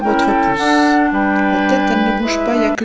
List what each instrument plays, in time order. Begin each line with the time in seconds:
0.00 bassoon C#4, clarinet E4, oboe A#4, flute G5
0.26 oboe A4
0.55 clarinet D4, bassoon D4, flute F#5
1.11 bassoon G3, oboe B4, flute G5
2.20 bassoon G#3, clarinet E4, flute E5
2.50 clarinet D4